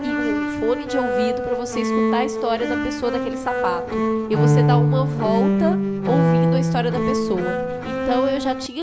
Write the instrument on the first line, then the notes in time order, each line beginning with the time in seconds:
double bass
0.00 D4
0.87 B3
1.72 A3
2.60 D4
3.02 C4
3.45 B3
3.90 A3
4.33 D3
5.22 G3
6.06 E3
6.95 A3
7.40 B3
7.84 C4